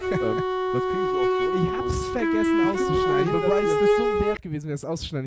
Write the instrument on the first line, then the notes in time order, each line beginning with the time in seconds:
violin
0.00 F#4
2.20 E4
2.74 F#4
3.26 G#4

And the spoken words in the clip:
ähm, das kriegen sie auch zurück Ich hab's uns. vergessen Ich auszuschneiden, wobei es das so wert gewesen wäre, es auszuschneiden.